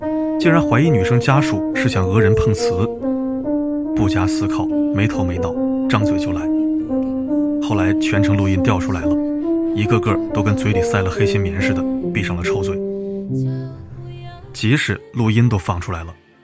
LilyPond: \new Staff \with { instrumentName = "tuba" } { \time 4/4 \tempo 4 = 140 dis'4 d'4 ais4 dis'4 | c'8 ais8 a4 ais4 c'4 | d'4 dis'2 d'4 | c'8 b8 c'4 d'4 dis'4 |
c'4 d'4 dis'4 d'4 | c'4 d'4 e'4 f'8 e'8 | d'8 c'8 ais4 g4 c'4 | f4 g2 c4 | }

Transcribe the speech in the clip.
竟然怀疑女生家属是想讹人碰瓷，不加思考，没头没脑，张嘴就来。后来全程录音调出来了。一个个都跟嘴里塞了黑心棉似的，闭上了臭嘴。即使录音都放出来了，